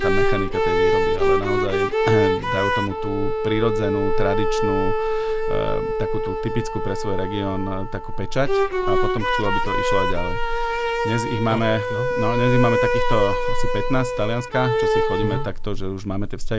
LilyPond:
\new Staff \with { instrumentName = "violin" } { \time 4/4 \tempo 4 = 124 g'4 a'4. g'8 fis'8 g'8 | a'4 b'4 a'2~ | a'1~ | a'1~ |
a'4. g'8 fis'4 b'8 ais'8 | b'4 ais'2. | b'1~ | b'2 a'2 | }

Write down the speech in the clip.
tá mechanika tej výroby, ale naozaj dajú tomu tú prirodzenú, tradičnú, takú tú typickú pre svoj región, takú pečať a potom chcú, aby to išlo aj ďalej. Dnes ich máme, no, no. No, dnes ich máme takýchto asi 15 z Talianska, čo si chodíme mm-hmm. takto, že už máme tie vzťahy,